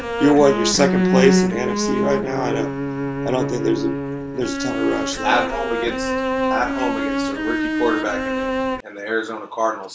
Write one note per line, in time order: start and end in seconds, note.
0.00 0.37 A#3
0.37 0.74 G#3
0.76 1.50 F#3
1.51 2.24 G#3
2.24 4.41 C#3
4.41 5.15 C#4
5.16 5.50 C4
5.50 5.86 A#3
5.89 6.63 C4
6.63 7.35 C#4
7.35 8.06 D#4
8.06 8.79 C4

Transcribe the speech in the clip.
You're what? You're second place in the NFC right now. I don't. I don't think there's a there's a ton of rush there. At home against at home against a rookie quarterback in it, and the Arizona Cardinals